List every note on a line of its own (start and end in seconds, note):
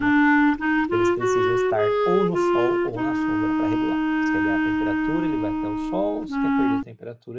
0.00 0.57 D4
0.57 0.87 D#4
0.88 1.17 F4
1.17 1.74 F#4
1.74 2.31 G#4
2.31 2.90 F4
2.94 6.28 D#4
6.28 6.83 C#4